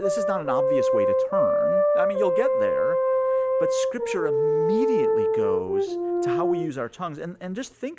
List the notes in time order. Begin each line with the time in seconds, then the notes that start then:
0.00 D5
0.45 C5
1.29 D5
2.14 C5
3.98 A#4
4.16 A4
5.66 G4
5.86 F4